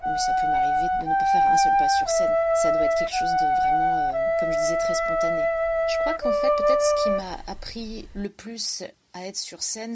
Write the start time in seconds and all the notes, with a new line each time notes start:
0.00 F#5
1.04 G5
2.05 E5
3.09 F#5
4.12 E5
6.20 D5